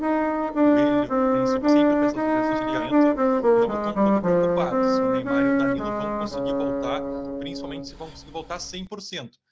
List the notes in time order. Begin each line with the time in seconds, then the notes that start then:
0.00 D#4
0.54 D4
1.09 C4
1.61 D4
2.15 D#4
2.89 D4
3.16 C4
3.42 A#3
3.67 G#3
3.94 G3
4.22 F3
4.69 C4
5.24 C#4
5.77 G#3
6.29 C#3